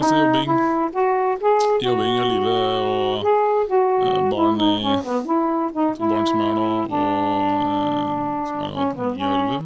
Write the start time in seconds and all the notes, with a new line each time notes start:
0.00 D#4
0.44 E4
0.92 F#4
1.40 G#4
1.80 F#4
3.21 G#4
3.66 F#4
4.34 E4
4.56 D#4
4.80 C#4
5.04 B3
5.25 E4
5.72 D#4
5.96 E4
6.87 D4
8.71 C#4
8.95 B3
9.16 C#4